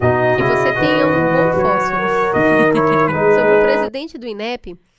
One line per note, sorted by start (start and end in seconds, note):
0.00 0.37 B2
0.00 0.39 D#4
0.00 0.75 F#4
0.00 1.56 D#5
0.37 0.76 C#3
0.37 0.75 E4
0.75 1.13 D#3
0.75 2.69 F#4
0.75 1.93 B4
1.13 1.52 E3
1.54 2.32 F#3
1.54 2.33 C#5
1.97 3.12 A#4
2.33 3.12 D#3
2.33 2.72 D#5
2.73 3.12 E4
2.73 3.07 C#5
3.07 3.88 G#3
3.07 3.88 D#4
3.07 3.88 G#4
3.07 3.85 B4